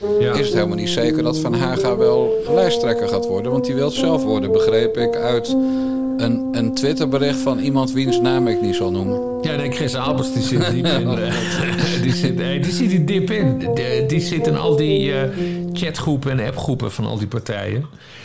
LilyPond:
\new Staff \with { instrumentName = "tuba" } { \time 4/4 \tempo 4 = 121 gis4 f4 dis4 f8 g8 | a4 ais2 b4 | c'4 a4 ais4 c'4~ | c'1~ |
c'16 f'2 b4.~ b16~ | b16 c'4 f2~ f8.~ | f2. c'8 ais8 | a8 f8 ais8 a8 g4 f4 | }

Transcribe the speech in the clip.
Ja. is het helemaal niet zeker dat Van Haga wel lijsttrekker gaat worden. Want die wil het zelf worden, begreep ik, uit een, een Twitterbericht van iemand wiens naam ik niet zal noemen. Ja, nee, Chris Albers die zit diep in. eh, die, zit, eh, die zit er diep in. Die, zit in al die eh, chatgroepen en appgroepen van al die partijen.